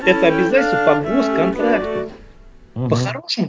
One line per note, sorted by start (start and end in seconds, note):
0.00 0.50 C#4
0.00 0.52 E4
0.00 1.29 A4
0.00 0.25 A5
0.28 0.53 G5
0.50 1.01 D4
0.50 1.03 D4
0.50 1.03 F5
1.03 1.53 A3
1.03 1.55 C#4
1.03 1.53 E5
1.29 1.54 G4
1.53 1.78 B3
1.53 1.79 D4
1.53 2.05 F#4
1.53 2.08 D5
1.79 2.07 A3
1.79 2.05 F#4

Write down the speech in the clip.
это обязательство по госконтракту. Угу. По-хорошему,